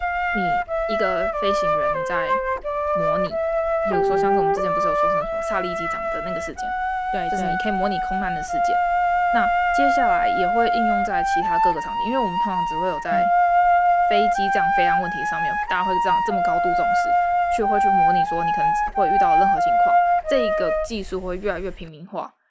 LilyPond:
\new Staff \with { instrumentName = "flute" } { \time 4/4 \tempo 4 = 92 f''4 e''4 d''4 c''4 | d''4 e''4 g'4 d''4 | e''2 fis''2~ | fis''4 f''2.~ |
f''4 g''8 a''8 ais''2 | f''2 g''4 gis''4 | ais''4 f''2 g''4 | gis''4 g''4 f''4 dis''4 | }